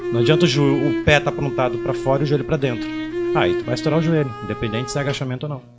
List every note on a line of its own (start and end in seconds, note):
0.00 0.52 F4
0.53 1.05 E4
1.05 2.60 F4
2.62 3.11 D#4
3.11 3.63 F4
3.63 4.14 D#4
4.15 5.18 G#4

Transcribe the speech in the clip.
Não adianta o, o pé estar tá apontado para fora e o joelho para dentro. Aí ah, tu vai estourar o joelho, independente se é agachamento ou não.